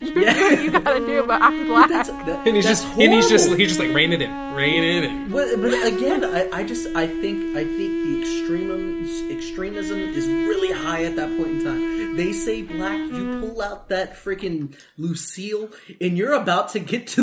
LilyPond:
\new Staff \with { instrumentName = "viola" } { \time 4/4 \tempo 4 = 142 dis'2 ais4 dis'4~ | dis'8 cis'2. f'8~ | f'8 dis'4 cis'2~ cis'8~ | cis'8 fis'2. e'8~ |
e'1~ | e'2. dis'4 | e'4 fis'8 dis'8 e'2~ | e'2 dis'4 b4 | }